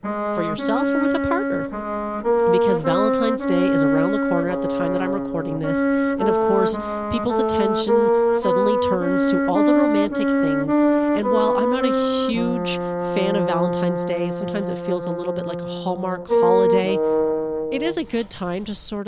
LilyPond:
\new Staff \with { instrumentName = "bassoon" } { \time 4/4 \tempo 4 = 107 gis4 cis'2 gis4 | ais4 c'4 cis'2 | cis2 cis'4 a4 | gis4 a4 ais4 b4 |
cis'4 d'4 cis'4 d'4 | b4 c'4 f2~ | f1~ | f4 ais4 dis2 | }